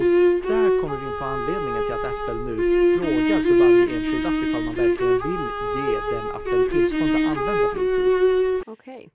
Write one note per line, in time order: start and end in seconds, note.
0.00 0.41 F4
0.43 0.86 F#4
0.87 2.57 G#4
2.57 3.01 F4
3.02 3.44 D#4
3.44 3.87 F4
3.87 4.74 D#4
4.75 4.97 F4
4.98 5.19 F#4
5.19 6.46 G#4
6.46 6.67 F#4
6.71 6.91 F4
6.91 7.34 D#4
7.35 7.75 G#4
7.75 8.61 F#4